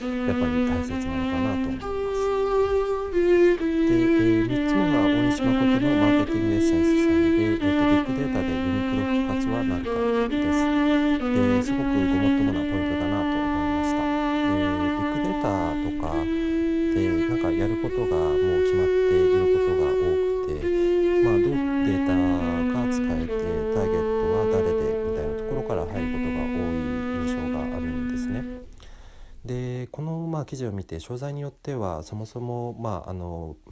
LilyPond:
\new Staff \with { instrumentName = "viola" } { \time 4/4 \tempo 4 = 67 b4 c'4 g'4. f'8 | e'4 d'4 c'8 d'8 e'4~ | e'8 d'8 c'2 ais8 d'8~ | d'8 b8 cis'4 d'2~ |
d'2 e'2 | fis'2. f'4 | cis'4 b4 a2~ | a4 b2. | }